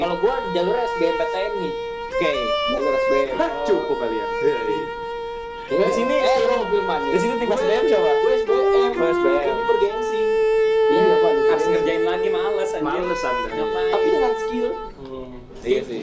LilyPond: \new Staff \with { instrumentName = "violin" } { \time 4/4 \tempo 4 = 129 ais'1~ | ais'8 c''8 d''4 c''4 ais'4~ | ais'1~ | ais'16 c''2 ais'4.~ ais'16~ |
ais'16 a'2 g'4 f'8.~ | f'16 ais'4 a'2~ a'8.~ | a'1 | b'4 a'2. | }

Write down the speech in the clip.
Kalau gua jalur SBMPTN nih. Oke. Jalur SBM. Hah, cupu kalian. Di sini- eh lu mau filman ya? Di sini tim Gue- SDM siapa? Gue SBM. Oh, SBM. Lebih bergengsi. Iya, Pak. lu Harus gengsi. ngerjain lagi males anjir. Males anda. Ngapain? Tapi dengan skill. Hmm, iya sih.